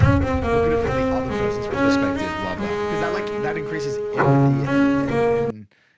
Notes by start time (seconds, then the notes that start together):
0.00 C#4
0.22 C4
0.42 A#3
0.87 C4
1.29 G#3
1.73 C#4
2.15 D#4
2.57 G#3
4.22 C#3
4.64 C#4
5.09 A#3